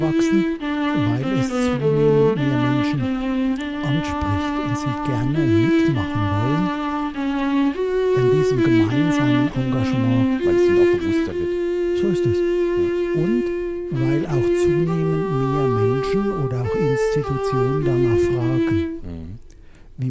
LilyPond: \new Staff \with { instrumentName = "viola" } { \time 4/4 \tempo 4 = 101 e'4 d'4 c'8 b8 a4 | d'4 c'4 d'2~ | d'4 e'4 d'2 | cis'4 fis'4. e'8 d'4 |
c'4. f'4 e'8 f'4~ | f'2.~ f'8 e'8 | f'4 g'2. | a'4 g'4 f'4 e'4 | }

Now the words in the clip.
wachsen, weil es zunehmend mehr Menschen anspricht und sie gerne mitmachen wollen an diesem gemeinsamen Engagement. Weil es ihnen auch bewusster wird. So ist es. Ja. Und weil auch zunehmend mehr Menschen oder auch Institutionen danach fragen, Mhm. wie